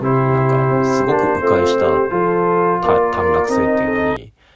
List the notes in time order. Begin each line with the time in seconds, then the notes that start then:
0.00 C3 E4 G4 C5
0.70 C4
1.07 A#3 D4
1.40 A3 C4 F4
1.77 G4
2.10 F3 F4 A4
2.81 A#3 A#4 D5
3.48 C4 D#4 D#5
3.84 A4